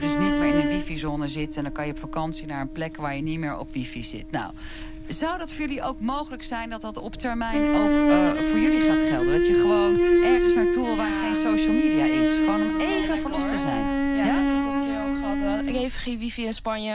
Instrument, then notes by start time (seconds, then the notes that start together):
viola
0.00 D4
0.83 D#4
7.52 D4
8.34 D#4
9.18 F4
10.82 D#4
13.33 C#4